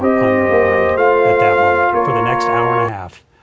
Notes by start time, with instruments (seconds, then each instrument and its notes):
0.00 tuba C4, trombone G4, horn C5, trumpet D#5
0.49 tuba A#3
0.95 tuba A3, trombone F4, trumpet F5
1.93 tuba A#3, horn A#4, trumpet C#5